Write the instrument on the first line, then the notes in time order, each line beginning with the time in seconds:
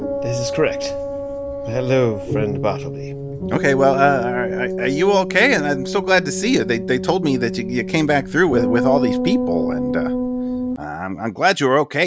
tuba
0.00 C#4
2.30 C#3
3.40 F#3
8.50 B3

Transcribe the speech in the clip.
this is correct. Hello, friend Bartleby. Okay, well, uh, are, are you okay? And I'm so glad to see you. They they told me that you, you came back through with, with all these people, and uh, I'm I'm glad you were okay.